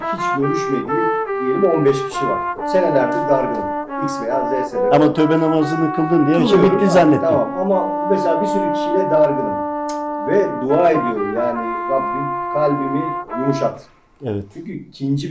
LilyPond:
\new Staff \with { instrumentName = "trombone" } { \time 4/4 \tempo 4 = 140 e'8 f'8 g'4 a'4 g'4~ | g'4 f'4 d'2~ | d'4 cis'4 d'4 b4 | e'4 fis'2 cis'4~ |
cis'2 d'2~ | d'1~ | d'4 e'8 f'8 g'8 e'8 f'4~ | f'2. e'4 | }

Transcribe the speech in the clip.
hiç görüşmediğim diyelim 15 kişi var. Senelerdir dargınım. X veya Z sebep. Ama tövbe namazını kıldın diye işi bitti zannettim. Tamam ama mesela bir sürü kişiyle dargınım. Ve dua ediyorum yani Rabbim kalbimi yumuşat. Evet. Çünkü ikinci